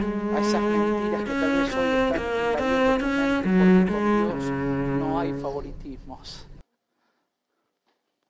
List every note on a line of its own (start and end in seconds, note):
0.00 1.26 G#3
1.26 1.69 C#4
1.70 2.13 C4
2.16 2.58 A#3
2.58 3.00 C4
3.00 3.43 C#4
3.44 3.87 F#3
3.88 4.29 G#3
4.29 5.59 C#3